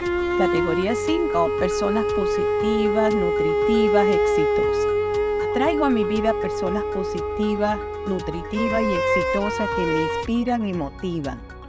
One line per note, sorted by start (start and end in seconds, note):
0.00 0.86 F4
0.86 8.54 G#4
8.54 9.39 C5
9.39 10.25 A#4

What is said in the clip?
Categoría 5. Personas positivas, nutritivas, exitosas. Traigo a mi vida personas positivas, nutritivas y exitosas que me inspiran y motivan.